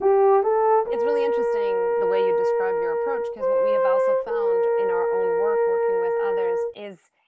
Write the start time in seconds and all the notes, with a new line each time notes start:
0.00 G4
0.43 A4
0.86 A#4
3.39 C5
4.27 A#4